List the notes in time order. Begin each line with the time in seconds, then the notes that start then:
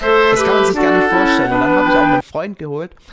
0.00 A3 A4 C5 E5
0.35 G4 B4
0.73 D4 F#4 A4 F#5
1.08 C#4 E4
1.49 B3 D4 B4
1.84 G5